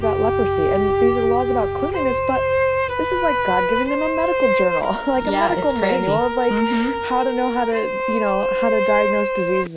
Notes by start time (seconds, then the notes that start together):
0.00 G4
1.93 C5
2.89 B4
3.85 C5
4.83 A#4
7.72 C5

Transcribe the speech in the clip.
got leprosy. And these are laws about cleanliness, but this is like God giving them a medical journal, like a Yeah, medical manual of like how to know how to, you know, how to diagnose diseases